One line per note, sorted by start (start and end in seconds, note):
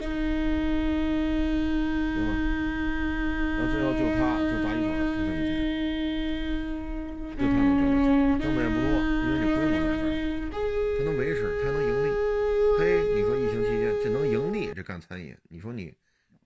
0.00 7.37 D#4
7.37 8.39 C#4
8.39 10.50 D#4
10.52 14.73 G#4